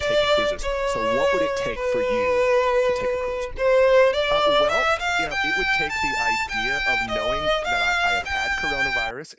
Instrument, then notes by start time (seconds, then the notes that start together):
violin
0.00 D5
0.62 C#5
1.75 B4
3.57 C5
4.13 D5
4.69 E5
4.99 F5
5.30 G5
5.89 A5
6.48 G5
7.07 D#5
7.64 F5
8.25 G5